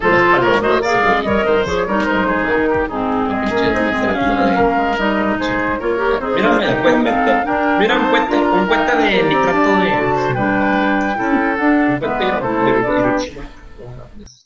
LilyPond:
<<
  \new Staff \with { instrumentName = "flute" } { \time 4/4 \tempo 4 = 145 c''4 cis''8 dis''8 f''4 dis''4 | cis''4 c''4 ais'4 gis'4 | dis''2 f''2 | dis''4 c''4 cis''4 c''4 |
ais'4 f''4 g''4 a''4 | ais''4 g''4 ais''4 a''4~ | a''4 g''2. | fis''4 e''8 d''8 c''4 d''4 | }
  \new Staff \with { instrumentName = "oboe" } { \time 4/4 a'4 ais'8 c''8 d''4 cis''8 c''8~ | c''8 ais'4 gis'4 g'8 dis'4 | gis'2. ais'4~ | ais'4 gis'4 ais'4 dis'8 f'8 |
g'4 a'4 ais'4 c''4 | ais'2 d''2~ | d''8 c''8 b'2 a'4~ | a'4 b'4 a'4. g'8 | }
  \new Staff \with { instrumentName = "clarinet" } { \time 4/4 f'4. fis'8 gis'4 ais'4 | gis'8 dis'2~ dis'8 c'4~ | c'8 cis'8 dis'8 c'8 cis'2 | dis'2 f'8 g'8 gis'4 |
dis'4 c'4 d'4 dis'4 | f'4 dis'8 d'8 g'2 | fis'4 d'2 e'4 | d'4 b4 e'4 d'4 | }
  \new Staff \with { instrumentName = "bassoon" } { \time 4/4 f4 ais4. gis8 g8 dis8 | f8 g8 gis4 dis4 gis,4 | gis8 ais8 c'8 gis8 cis'8 c'8 ais8 gis8 | g4 gis4 ais4 c'8 d'8 |
dis'2 d'4 c'4 | d'4 dis'4 ais8 c'8 d'4 | d4 g2 cis'4 | d'4 gis4 a4 b4 | }
>>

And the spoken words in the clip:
puras palomas, cebollitas, es lo normal. Una pinche nitrato de, una pinche... Ah, Mírame el cuete. Mira, un cohete, un cohete de nitrato de. No mames, pinche. Un cohete de Hiro- de Hiroshima. No mames.